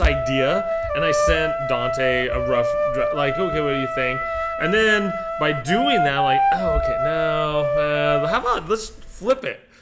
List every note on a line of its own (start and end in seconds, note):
0.00 0.89 E5
0.89 1.33 D5
1.33 2.24 E5
2.26 3.14 D5
3.14 5.64 E5
5.65 6.11 F5
6.15 6.56 G5
6.56 7.47 E5
7.49 7.94 D5
7.94 8.39 E5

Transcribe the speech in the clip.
idea, and I sent Dante a rough, like, okay, what do you think? And then by doing that, like, oh, okay, no, uh, how about let's flip it?